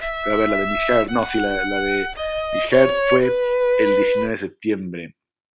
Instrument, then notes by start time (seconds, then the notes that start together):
violin
0.00 E5
1.07 F#5
2.16 D#5
2.70 C#5
3.21 B4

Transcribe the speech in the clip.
Pero a ver, la de Mishard, no, sí, la, la de Mishard fue el 19 de septiembre.